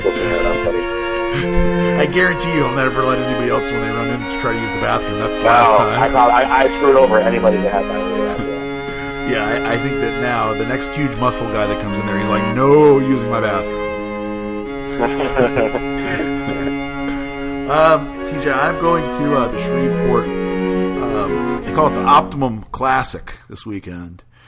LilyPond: <<
  \new Staff \with { instrumentName = "violin" } { \time 4/4 \tempo 4 = 86 f''4 cis''4 c''4 cis''4 | dis''4 f''4 fis''4 dis''4 | f''2 dis''2 | f''1 |
dis''4 cis''4 c''2~ | c''4 f''2.~ | f''2 cis''4 dis''4 | cis''8 b'8 ais'4 gis'4 fis'4 | }
  \new Staff \with { instrumentName = "violin" } { \time 4/4 c''4 ais'4 a'4 ais'4 | gis'2 ais'4 gis'4~ | gis'4 ais'2 gis'4~ | gis'1~ |
gis'4 ais'4 gis'2~ | gis'1~ | gis'2 fis'2 | gis'4. fis'4 f'8 cis'4 | }
  \new Staff \with { instrumentName = "viola" } { \time 4/4 f'1 | dis'4 cis'2 dis'4 | cis'2. c'4 | cis'1 |
dis'1~ | dis'4 cis'2.~ | cis'2. b4 | gis4 cis'4. b8 ais4 | }
  \new Staff \with { instrumentName = "cello" } { \time 4/4 a4 ais4 f4 ais4 | c'4 cis'4 ais4 c'4 | cis'4 ais4 fis4 gis4 | cis2. cis'4 |
c'4 g4 gis2 | gis,4 cis2.~ | cis2 ais4 b4 | f4 fis4 cis4 fis,4 | }
>>